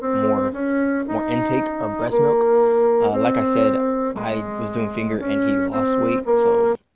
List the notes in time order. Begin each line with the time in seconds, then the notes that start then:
0.00 C4
0.52 C#4
1.07 D#4
2.10 A#3
3.11 C4
4.14 G#3
5.19 C#4
5.70 C4
6.25 A#3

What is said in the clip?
more more intake of breast milk. Uh, like I said, I was doing finger and he lost weight, so